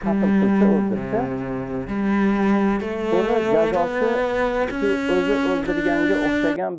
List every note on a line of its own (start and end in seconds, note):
0.03 0.95 G3
0.95 1.87 C3
1.87 2.80 G3
2.80 3.74 A3
3.74 4.67 B3
4.70 5.64 C#4
5.65 6.56 D4